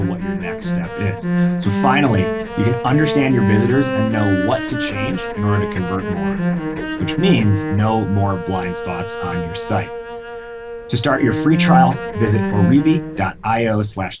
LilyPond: \new Staff \with { instrumentName = "cello" } { \time 4/4 \tempo 4 = 146 f8 g8 a8 f8 ais4 f4 | g4 a4 ais4 a4 | g4 c'4 d'4 dis'8 d'8 | c'8 ais8 gis4 ais8 gis8 g8 f8 |
dis8 dis'8 dis8 f8 dis4 ais4~ | ais1~ | ais2. dis4 | f4 ais8 gis8 g8 f8 dis4 | }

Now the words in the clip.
what your next step is. So finally, you can understand your visitors and know what to change in order to convert more, which means no more blind spots on your site. To start your free trial, visit oribi.io slash